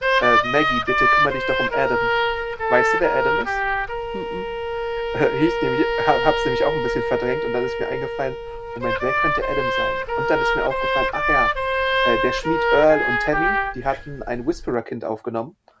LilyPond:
\new Staff \with { instrumentName = "oboe" } { \time 4/4 \tempo 4 = 140 c''8 d''8 dis''4 d''4 c''4 | ais'2 a'4 ais'4 | g'4 ais'2.~ | ais'1~ |
ais'1~ | ais'8 c''8 d''4 c''4. ais'8~ | ais'4 c''4 d''4 c''4~ | c''4 ais'4 gis'4 g'4 | }